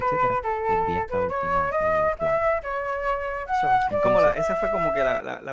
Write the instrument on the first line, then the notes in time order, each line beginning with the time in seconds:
flute
0.00 B4
0.43 A4
1.09 B4
1.29 C#5
1.71 D#5
2.18 E5
2.62 C#5
3.46 F#5
3.91 D5
4.35 E5